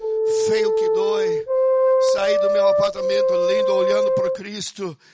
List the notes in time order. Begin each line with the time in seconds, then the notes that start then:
0.00 A4
1.46 C5
2.19 D5
2.95 C5